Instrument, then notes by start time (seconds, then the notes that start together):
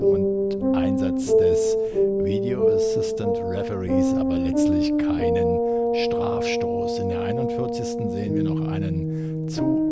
tuba
0.00 G3
0.61 C4
1.27 A3
1.93 G3
2.57 A3
3.21 A#3
3.88 C4
4.53 D4
5.19 A#3
8.25 D#3
9.57 D#4